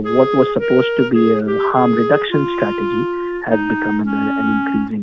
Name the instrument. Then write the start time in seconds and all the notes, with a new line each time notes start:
clarinet
0.03 G#4
0.57 A#4
1.12 G#4
1.44 G4
1.73 G#4
2.29 F4
3.47 D#4
4.03 C#4